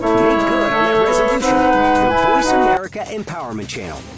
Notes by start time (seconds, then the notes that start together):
0.00 A3 E4 C#5 E5
0.35 G#3
0.69 A3 A4
1.05 B3
1.39 C4 D#4 B4 F#5
1.73 G#3
2.09 E4 G#5
2.43 D#4 F#4 F#5